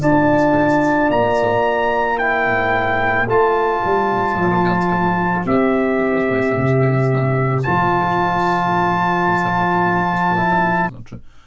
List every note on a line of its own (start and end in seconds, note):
0.00 1.10 D4
0.00 2.17 F4
0.00 2.17 D5
0.00 1.10 A5
1.10 3.26 A#3
1.10 2.18 A#5
2.17 3.27 E4
2.17 10.89 C5
2.17 3.27 G5
3.26 3.80 A3
3.26 5.46 F4
3.26 5.46 A5
3.84 4.36 G3
4.36 5.45 F3
5.45 6.54 C4
5.45 7.64 G4
5.45 7.62 E5
6.56 7.65 C3
7.62 10.89 F3
7.62 10.36 F4
7.62 10.89 A5
10.36 10.89 E4